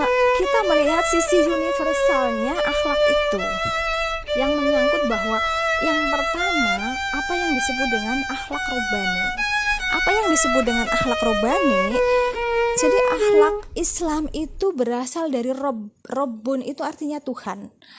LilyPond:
\new Staff \with { instrumentName = "violin" } { \time 4/4 \tempo 4 = 141 b'4 cis''8 d''8 e''4 d''8 cis''8~ | cis''2 d''2 | e''2 d''2 | e''2. f''4 |
g''1 | fis''2 gis''4 fis''4 | e''4 fis''8 e''8 dis''4 cis''4 | b'4 ais'4 b'4 gis'4 | }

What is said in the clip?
kita melihat sisi universalnya akhlak itu yang menyangkut bahwa yang pertama apa yang disebut dengan akhlak robani apa yang disebut dengan akhlak robani jadi akhlak Islam itu berasal dari rob, robun itu artinya Tuhan.